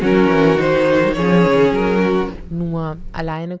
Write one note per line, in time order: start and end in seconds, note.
0.00 0.28 F#3
0.00 0.57 C#4
0.00 1.14 F#4
0.00 0.59 A#4
0.28 0.56 E3
0.57 1.16 D#3
0.57 1.14 D#4
0.57 1.13 C5
1.13 1.45 F3
1.13 2.32 C#4
1.13 2.00 G#4
1.13 1.70 C#5
1.45 1.71 C#3
1.71 2.28 F#3
1.71 2.31 A#4
2.00 2.28 F#4